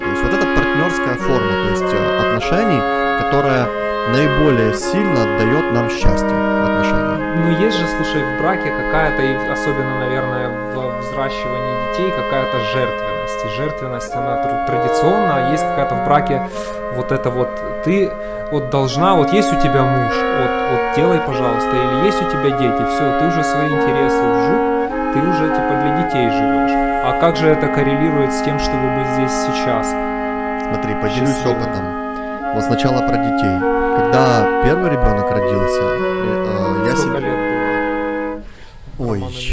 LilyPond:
<<
  \new Staff \with { instrumentName = "flute" } { \time 4/4 \tempo 4 = 50 cis''4. dis''8 f''4 dis''4 | cis''4 dis''4 c''2~ | c''4 dis''2~ dis''8. f''16~ | f''4.~ f''16 dis''2 f''16~ |
f''8. fis''4 gis''4 f''4 fis''16~ | fis''8. gis''8 fis''8 f''4 dis''4~ dis''16~ | dis''2. f''4 | fis''4 dis''4 cis''4 b'4 | }
  \new Staff \with { instrumentName = "oboe" } { \time 4/4 gis'4 ais'8 c''8 cis''4 c''4 | gis'4 ais'4 gis'2~ | gis'4 c''2~ c''8. cis''16~ | cis''4.~ cis''16 c''2 cis''16~ |
cis''4.~ cis''16 dis''4 cis''4~ cis''16~ | cis''8. gis'2.~ gis'16~ | gis'1 | fis'4. b'4 ais'8 gis'4 | }
  \new Staff \with { instrumentName = "clarinet" } { \time 4/4 f'4 fis'4 gis'4. fis'8 | f'4 dis'2.~ | dis'4 gis'2.~ | gis'1~ |
gis'8. ais'4 gis'2 cis'16~ | cis'8. dis'4 cis'4 c'4~ c'16~ | c'2. cis'4~ | cis'4 b8 fis'4 e'8 dis'4 | }
  \new Staff \with { instrumentName = "bassoon" } { \time 4/4 cis'4 fis4 cis4 gis4 | cis4 g4 gis2~ | gis2.~ gis8. cis16~ | cis16 dis8 f8 fis8 gis2 cis'16~ |
cis'8. c'8 ais8 c'4 cis'4 ais16~ | ais8. c'4 cis'4 gis4~ gis16~ | gis2. cis'4 | ais4 b4 fis4 gis4 | }
>>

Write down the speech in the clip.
То есть вот это партнерская форма, то есть э, отношений, которая наиболее сильно дает нам счастье в отношениях. Ну есть же, слушай, в браке какая-то, особенно, наверное, в взращивании детей, какая-то жертвенность. И жертвенность, она традиционна, а есть какая-то в браке вот это вот, ты вот должна, вот есть у тебя муж, вот, вот делай, пожалуйста, или есть у тебя дети, все, ты уже свои интересы вжук, ты уже типа для детей живешь. А как же это коррелирует с тем, чтобы быть здесь сейчас? Смотри, поделюсь счастливым? опытом. Вот сначала про детей. Когда первый ребенок родился, э, э я Сколько себе... лет было? Ой,